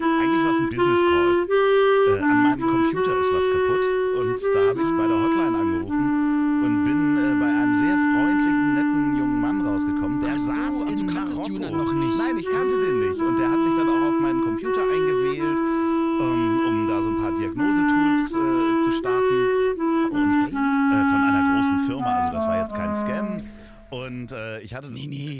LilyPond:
\new Staff \with { instrumentName = "clarinet" } { \time 4/4 \tempo 4 = 82 e'4 f'4 g'4 d'8 e'8 | fis'2 g'8 e'4. | d'1~ | d'1 |
e'4 fis'4 e'2 | fis'4 e'2. | d'4 e'4 fis'4 e'8 d'8 | cis'2 b8 a8 gis4 | }